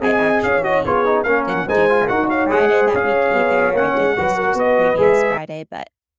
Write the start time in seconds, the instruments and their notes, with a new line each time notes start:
0.00 tuba C4, trombone G#4, horn D#5, trumpet G#5
0.43 tuba C#4, horn C#5, trumpet F5
0.62 trombone F#4, trumpet D#5
0.84 tuba B3, trombone F4, horn G#4, trumpet C#5
1.05 trombone D#4
1.23 tuba A#3, trombone C#4, horn A#4, trumpet F5
1.47 trumpet F#5
1.66 tuba G#3, trombone D#4, horn C5, trumpet G#5
1.89 trombone F4
2.05 tuba D#4, trombone F#4, horn A#4, trumpet F#5
2.28 horn C#5, trumpet F5
2.49 tuba G#3, trombone G#4, trumpet F#5
2.70 horn C5
2.91 tuba C#4, horn C#5, trumpet F5
3.33 tuba B3
3.72 tuba A#3, trombone C#4, trumpet F#5
3.95 tuba G#3
4.16 tuba F#3, trombone F#4, horn B4
4.35 horn A#4
4.54 tuba B3, horn B4, trumpet D#5
4.96 tuba G#3, trombone G#4, trumpet E5